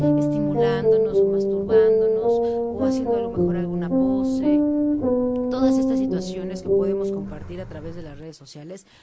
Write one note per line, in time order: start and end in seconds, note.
0.00 0.55 D4
0.55 0.82 A#3
0.82 1.10 A3
1.12 1.67 G3
1.68 2.22 A3
2.22 2.77 A#3
2.79 3.05 C4
3.05 3.33 A#3
3.36 3.90 F3
3.90 4.43 C4
4.43 4.98 D4
5.02 5.57 B3
5.57 6.08 C4
6.08 6.64 F#3
6.67 7.22 G3